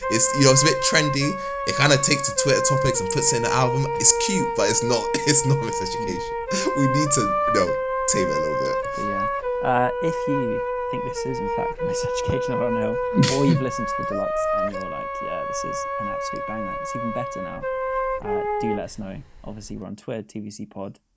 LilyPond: \new Staff \with { instrumentName = "flute" } { \time 4/4 \tempo 4 = 102 c''2 cis''2 | c''4 ais'2.~ | ais'2. c''4 | d''4 c''2 cis''4 |
b'2. ais'4 | b'2. cis''4 | dis''4 cis''2.~ | cis''2 c''4 gis'4 | }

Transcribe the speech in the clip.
It's you know, it's a bit trendy. It kind of takes the Twitter topics and puts it in the album. It's cute, but it's not it's not miseducation. We need to, you know, tame it a little bit. But yeah, uh, if you think this is in fact the miseducation of On Hill, or you've listened to the deluxe and you're like, yeah, this is an absolute banger. It's even better now. Uh, do let us know. Obviously, we're on Twitter, TVC Pod,